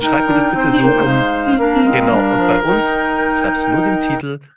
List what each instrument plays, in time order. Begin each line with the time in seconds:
0.00 clarinet D#4, bassoon D#4, oboe A#4, flute G5
0.26 bassoon D4
0.54 bassoon C4, oboe C5
0.81 bassoon A#3
1.04 bassoon G#3, flute F5
1.57 bassoon A#3, clarinet D4, oboe A#4
1.83 bassoon G#3, clarinet C4
2.09 bassoon G3, clarinet D4
2.37 bassoon F3
2.63 bassoon D#3, clarinet D#4, flute G5
3.69 bassoon D#4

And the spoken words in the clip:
Schreib mir das bitte so um. Mhm. Genau. Und bei uns schreibst du nur den Titel